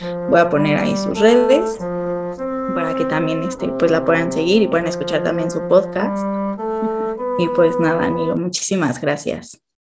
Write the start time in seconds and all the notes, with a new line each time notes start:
0.00 F3
0.54 G3
1.13 A3
1.79 F3
2.36 C4
3.57 C3
4.79 F3
5.97 G3
6.56 A3
7.16 B3